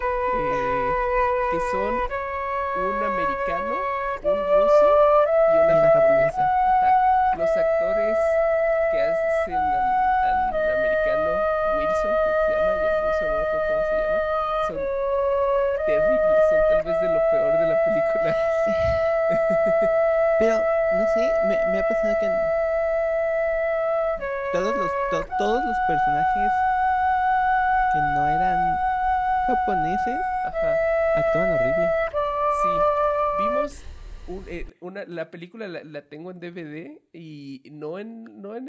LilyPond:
\new Staff \with { instrumentName = "flute" } { \time 4/4 \tempo 4 = 57 b'2 cis''2 | d''4 e''4 fis''4 e''4~ | e''4 fis''4 dis''2~ | dis''2 cis''4 dis''4 |
e''1~ | e''2. cis''4 | fis''1~ | fis''4 e''4. d''4. | }